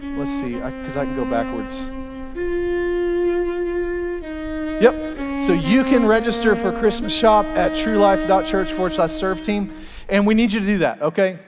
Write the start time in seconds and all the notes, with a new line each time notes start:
0.00 C#4
0.51 C4
2.35 F4
4.21 D#4
5.16 C#4
5.62 C4
6.12 A#3
7.01 D#4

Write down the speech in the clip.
Let's see, because I, I can go backwards. Yep. So you can register for Christmas shop at truelife.church forward slash serve team. And we need you to do that, okay?